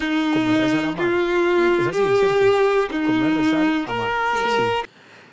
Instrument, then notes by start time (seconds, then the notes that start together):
violin
0.00 D#4
0.97 F4
1.92 G4
2.91 D#4
3.87 A#4